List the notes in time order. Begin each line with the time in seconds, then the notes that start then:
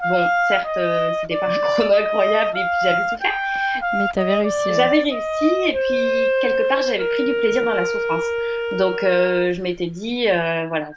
0.00 F5
0.63 D#5
1.29 D5
1.91 D#5
2.53 F5
3.19 G5
3.80 F5
4.16 D#5
4.42 D5
5.09 D#5
5.72 C5
6.97 A#4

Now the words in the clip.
Bon, certes, euh, c'était pas un chrono incroyable et puis j'avais souffert. Mais tu avais réussi. J'avais réussi et puis quelque part, j'avais pris du plaisir dans la souffrance. Donc euh, je m'étais dit, voilà,